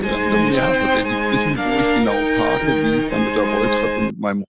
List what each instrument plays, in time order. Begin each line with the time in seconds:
0.00 cello G#3, viola D#4, violin C5 G#5
0.52 cello C4, violin G5
1.03 cello G#3, violin G#5
1.56 cello A#3, viola D4, violin A#4 F5
2.03 viola D#4, cello D#4, violin G5
2.62 cello D#3
3.09 cello G#3, violin C5 G#5